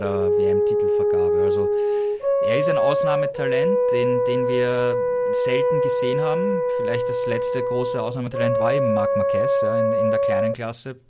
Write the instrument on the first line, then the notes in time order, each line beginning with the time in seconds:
horn
0.00 G#4
2.20 C#5
3.34 B4
8.32 C#5